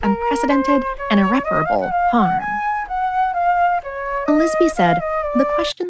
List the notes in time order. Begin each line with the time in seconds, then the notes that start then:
0.02 A#4
0.48 C5
0.98 C#5
1.44 D#5
1.65 F5
1.81 F#5
1.91 F5
2.16 F#5
2.39 G#5
2.87 F#5
3.33 F5
3.83 C#5
4.25 D#5
4.76 F5
4.99 D#5
5.23 D5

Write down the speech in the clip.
unprecedented and irreparable harm. Lisby said, The question